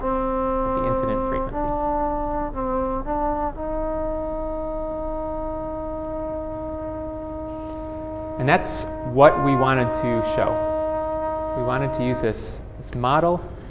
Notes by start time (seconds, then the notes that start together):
0.00 C4
1.51 D4
2.53 C4
3.04 D4
3.54 D#4
9.21 F4
9.73 D#4